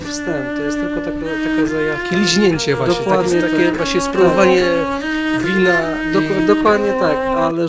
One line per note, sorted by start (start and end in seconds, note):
0.04 1.25 D4
1.25 1.66 D#4
1.67 2.50 F4
2.53 3.31 A#3
3.31 3.73 D#4
3.77 4.14 C#4
4.14 4.56 C4
4.61 5.01 C#4
5.01 5.42 D#4
5.43 5.82 F4
5.82 6.65 D#4
6.68 7.51 C4